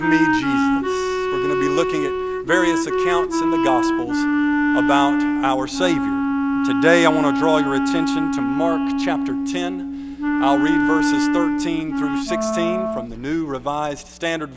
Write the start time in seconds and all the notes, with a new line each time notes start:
0.00 D#4
0.41 C#4
0.81 F#4
2.45 E4
2.86 F#4
3.28 E4
4.05 D4
5.70 C#4
10.19 D4
11.86 C#4
12.24 A3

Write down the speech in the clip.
Me Jesus. We're going to be looking at various accounts in the Gospels about our Savior. Today, I want to draw your attention to Mark chapter 10. I'll read verses 13 through 16 from the New Revised Standard